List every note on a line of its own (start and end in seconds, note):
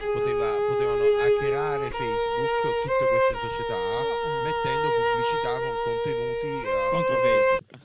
0.00 1.90 G#4
1.92 2.87 A#4
2.87 3.33 C5
3.33 6.64 A#4
6.64 7.59 C5